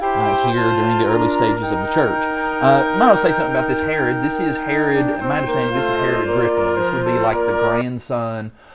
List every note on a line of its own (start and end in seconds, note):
0.00 0.53 E4
0.00 0.53 G4
0.00 1.05 C5
0.00 0.54 G5
0.53 1.60 F4
0.53 1.07 F4
0.53 1.06 A5
1.05 1.59 D4
1.05 5.17 A#4
1.05 1.59 A#5
1.59 2.64 D#4
1.59 5.70 D#4
1.59 5.70 G5
2.64 4.63 D#3
4.68 4.93 D#4
4.93 5.19 D4
5.19 5.46 C4
5.19 6.52 C5
5.46 5.72 A#3
5.70 6.26 A3
5.70 7.81 F4
5.70 5.96 F5
5.96 6.23 D#5
6.23 6.76 A#3
6.23 6.75 D5
6.53 7.04 A#4
6.75 7.29 F3
6.75 7.28 C5
7.04 7.30 A4
7.30 7.81 A#3
7.30 7.81 A#4
7.30 7.81 D5